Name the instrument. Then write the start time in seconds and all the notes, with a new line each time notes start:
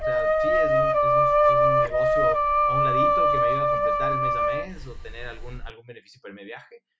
flute
0.00 D#5
0.94 D5
1.90 D#5
2.34 D5